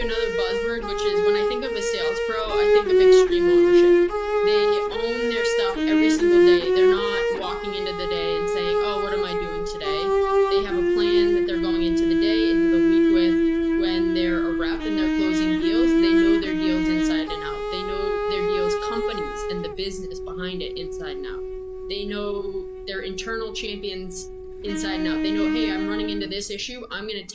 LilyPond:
\new Staff \with { instrumentName = "viola" } { \time 4/4 \tempo 4 = 73 ais'4 gis'4 ais'4 gis'8 fis'8 | f'4 gis'4 ais'4 dis'8 f'8 | fis'8 ais'8 gis'2. | g'4 f'4 e'2~ |
e'2 dis'4 e'4 | dis'4 gis'2. | fis'1~ | fis'2 dis'2 | }